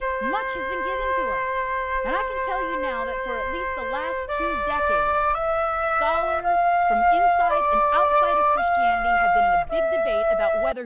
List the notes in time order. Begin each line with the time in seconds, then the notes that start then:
0.00 C5
4.28 D5
5.34 E5
6.43 F5
7.50 D5
8.57 F5
9.69 E5